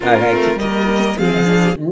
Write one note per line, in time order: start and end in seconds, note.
0.00 0.30 A#3
0.00 0.27 C#4
0.00 0.58 F4
0.00 0.58 A#4
0.28 0.55 A3
0.28 0.58 C4
0.55 1.14 G3
0.55 1.18 A#3
0.55 1.18 A#4
0.55 1.17 D#5
1.17 1.76 F3
1.17 1.44 C4
1.17 1.76 G#4
1.17 1.76 F5
1.44 1.74 D4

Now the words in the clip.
Ajá, ¿qué, qué, qué- qué estuvieras haciendo?